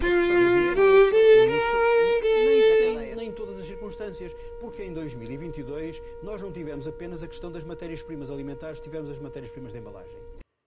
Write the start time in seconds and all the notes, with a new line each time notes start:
0.01 F4
0.75 G4
1.11 A4
1.47 A#4
2.22 A4
2.95 A#4